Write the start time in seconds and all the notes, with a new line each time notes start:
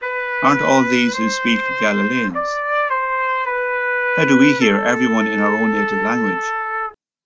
0.01 B4
1.14 C5
2.34 D5
2.90 C5
3.46 B4
4.60 A4